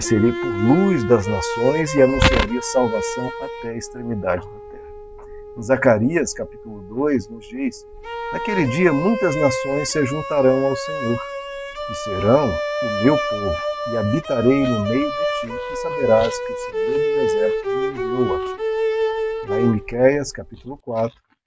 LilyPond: \new Staff \with { instrumentName = "violin" } { \time 4/4 \tempo 4 = 97 f'2 ais'4 c''4 | ais'2 gis'2~ | gis'1~ | gis'4 ais'4 c''2 |
cis''2. d''4~ | d''2. dis''4 | d''4 b'2 a'4~ | a'8 g'8 fis'4 a'4. g'8 | }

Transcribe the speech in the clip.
seria por luz das nações e anunciaria salvação até a extremidade da terra. Em Zacarias, capítulo 2, nos diz: Naquele dia muitas nações se juntarão ao Senhor, e serão o meu povo, e habitarei no meio de ti, e saberás que o Senhor dos exércitos me enviou a ti. Lá em Miqueias, capítulo 4,